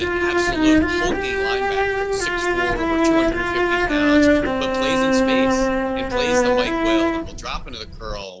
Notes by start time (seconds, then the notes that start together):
0.00 F4
0.54 D#4
0.81 F4
1.12 G4
2.20 F4
2.76 E4
3.33 F4
3.88 D4
4.45 C4
6.11 B3
6.66 E4